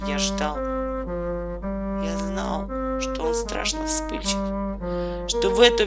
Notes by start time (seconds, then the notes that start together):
0.00 G3
0.53 C4
1.05 F3
1.61 G3
2.67 C4
3.20 A#3
3.43 G#3
3.71 D#4
4.23 G3
4.80 F3
5.31 A#3